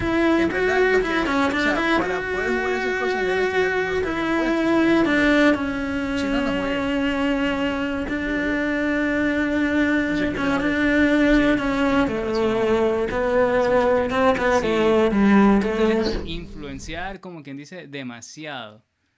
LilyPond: \new Staff \with { instrumentName = "cello" } { \time 4/4 \tempo 4 = 119 e'4 fis'4 e'8 cis'8 d'8 e'8 | fis'1 | e'2 d'4 cis'4~ | cis'1 |
d'1~ | d'8 cis'8 d'2 cis'4 | a2 b2 | c'8 b8 a4 g4 a4 | }